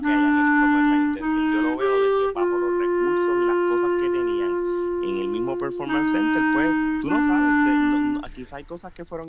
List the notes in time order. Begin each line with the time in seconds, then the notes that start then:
0.00 D4
1.18 D#4
1.77 G4
2.34 F4
5.86 D#4
7.05 D4